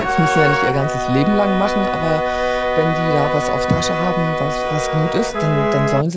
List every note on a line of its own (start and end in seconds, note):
0.00 0.74 A#3
0.00 0.71 C#5
0.00 0.73 F#5
0.06 5.34 F#4
0.72 4.63 B3
0.72 6.01 B4
0.72 5.33 D#5
4.64 5.33 A#3
5.33 6.02 G#3
5.33 6.02 G#4
5.33 6.02 E5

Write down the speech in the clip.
Das müssen sie ja nicht ihr ganzes Leben lang machen, aber wenn die da was auf Tasche haben, was, was gut ist, dann, dann sollen sie